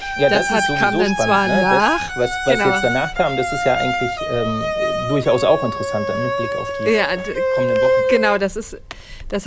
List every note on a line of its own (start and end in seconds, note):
0.00 1.03 G5
1.03 2.09 G#5
2.09 3.14 F#5
3.15 4.17 F5
4.17 5.22 D#5
5.24 7.33 C#5
7.33 8.39 C5